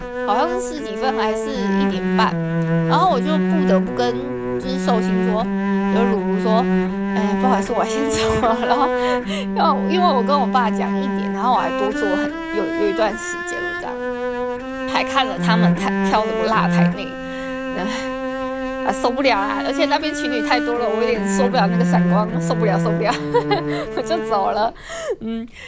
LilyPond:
\new Staff \with { instrumentName = "cello" } { \time 4/4 \tempo 4 = 78 b4 a4 g8 fis8 e4 | fis4 b,4 fis4 g4 | fis4 g4 a4 b4 | g2. c'8 d'8 |
e'4 f'4 b4 c'4 | f8 g8 a8 f8 c'2~ | c'4 cis'4 d'4 a8 g8 | f4 e4 d4 a4 | }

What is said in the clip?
好像是四十几分还是一点半。然后我就不得不跟就是寿星说，就是鲁鲁说，哎，不好意思，我先走了。然后，因为因为我跟我爸讲一点，然后我还多做很有有一段时间了，这样还看了他们跳跳什么辣台妹，哎啊受不了啦！而且那边情侣太多了，我有点受不了那个闪光，受不了受不了，我就走了。嗯，